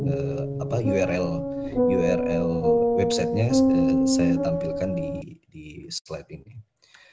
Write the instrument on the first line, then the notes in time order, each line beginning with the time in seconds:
tuba
0.00 C#3
0.84 C#4
1.75 B3
2.62 A#3
3.49 C4
4.35 C#4